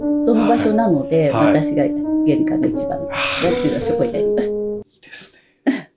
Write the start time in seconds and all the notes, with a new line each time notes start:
0.00 D4
0.69 C#4
1.38 D4
2.03 D#4
2.74 C#4
3.46 B3
3.81 A#3
4.12 G#3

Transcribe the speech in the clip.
その場所なので、はい私が玄関が一番だあっていうのはそこにあります。いいですね。